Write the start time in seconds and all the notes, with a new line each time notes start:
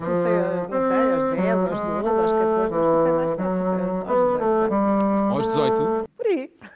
0.00 F3
0.70 C4
1.37 F#3
1.69 G#3
2.03 A3
2.69 E3
3.37 F#3
4.06 B3
4.38 A3
4.69 G3
5.36 A3